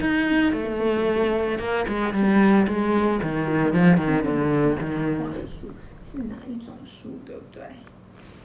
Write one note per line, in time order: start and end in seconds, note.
0.00 0.52 D#4
0.52 1.58 A3
1.58 1.85 A#3
1.88 2.13 G#3
2.13 2.66 G3
2.67 3.20 G#3
3.22 3.73 D#3
3.73 3.97 F3
3.97 4.24 D#3
4.24 4.77 D3
4.80 5.33 D#3